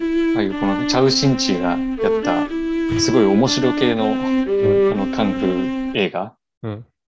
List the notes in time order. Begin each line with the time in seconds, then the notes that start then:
0.00 E4
0.51 D4
1.01 C4
1.98 A3
2.22 D4
2.50 E4
3.45 D4
3.98 C4
4.46 G3
4.94 C4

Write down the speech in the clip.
ああいうこのチャウ・シンチーがやったすごい面白系のうん。あのカンフー映画うん。